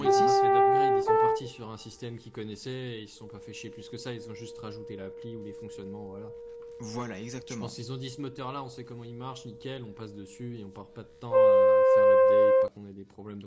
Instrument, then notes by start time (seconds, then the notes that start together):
horn
0.03 G4
1.06 A4
1.41 A#4
11.30 C5